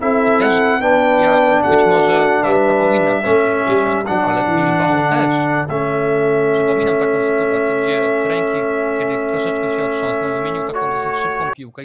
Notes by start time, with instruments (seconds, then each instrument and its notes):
0.00 tuba C4, trombone E4, horn A4, trumpet E5
0.41 trumpet F#5
0.79 tuba B3, trombone D4, horn B4, trumpet G5
1.62 tuba A3, horn F#4, trumpet F#5
2.43 tuba G3, horn B4, trumpet E5
3.23 tuba A3, trombone C#4, horn A4
3.67 tuba G3
4.06 tuba F#3, trombone D4, trumpet F#5
4.46 tuba E3
4.85 tuba D3
5.68 tuba A3, trombone C#4, trumpet E5
10.73 trombone F#4, trumpet C#5